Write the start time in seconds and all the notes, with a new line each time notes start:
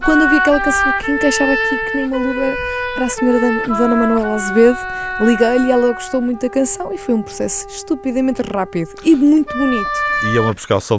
0.00 F#4
0.50 G4
1.02 A4
2.12 B4
3.16 A4
3.67 E4
4.22 F#4
6.32 G4
9.46 D5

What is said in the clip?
quando ouvi aquela canção, eu, quem encaixava aqui que nem uma luva era, era a senhora da, Dona Manuela Azevedo. Liguei-lhe e ela gostou muito da canção e foi um processo estupidamente rápido e muito bonito. E é uma precaução